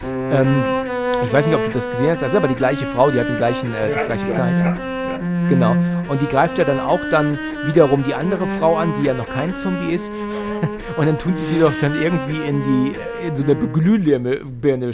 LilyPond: \new Staff \with { instrumentName = "cello" } { \time 4/4 \tempo 4 = 139 c4 c'4 b4 a4 | b4 c'4 cis'4 d'4 | c'8 ais8 a8 g8 f4 c'4 | f2 ais4 c'4 |
d'4 dis'8 d'8 c'8 ais8 gis8 g8 | gis4 ais8 c'8 cis'4 gis4~ | gis4 ais4 dis4 dis'8 d'8 | c'8 ais8 gis4 ais4 dis4 | }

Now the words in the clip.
Ähm, mhm. Ich weiß nicht, ob du das gesehen hast, das ist aber die gleiche Frau, die hat den gleichen, äh, ja, das gleiche Kleid. Ja, ja. Genau. Und die greift ja dann auch dann wiederum die andere Frau an, die ja noch kein Zombie ist. und dann tun sie die doch dann irgendwie in die, äh, in so eine Glühbirne